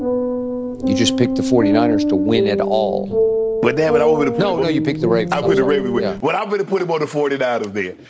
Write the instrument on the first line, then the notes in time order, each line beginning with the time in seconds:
tuba
0.00 B3
0.81 C4
1.57 D4
2.32 G3
3.10 A3
3.85 A#3
4.62 D#3
5.01 F3
5.43 G3